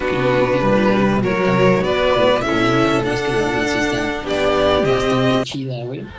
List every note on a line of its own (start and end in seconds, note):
0.00 0.59 B3
0.00 1.18 D4
0.00 0.60 F#4
0.00 1.20 B4
0.61 1.21 G3
0.61 1.22 B4
1.21 1.81 F#3
1.21 2.42 F#4
1.21 1.83 A#4
1.21 1.83 C#5
1.81 2.41 B3
1.81 2.44 B4
1.81 2.41 D5
2.41 3.02 C#4
2.41 3.04 E4
2.41 4.23 A4
2.41 3.01 E5
3.03 4.23 D4
3.03 4.83 D4
3.03 4.26 F#5
4.23 4.84 B3
4.23 5.44 G4
4.23 4.85 D5
4.83 5.44 C4
4.83 5.44 D#5